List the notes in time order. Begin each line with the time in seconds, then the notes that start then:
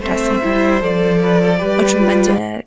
0.00 A3 C4 C5 E5
0.42 G3 E4
0.80 F3 A4 D5
1.22 B4
1.42 A4
1.57 G3 G4 B4
1.98 F4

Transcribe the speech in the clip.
czasu. O czym będzie